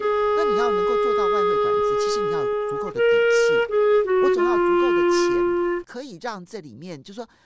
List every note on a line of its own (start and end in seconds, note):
0.00 2.92 G#4
2.94 3.68 A#4
3.68 4.04 G#4
4.04 4.35 F#4
4.35 5.81 F4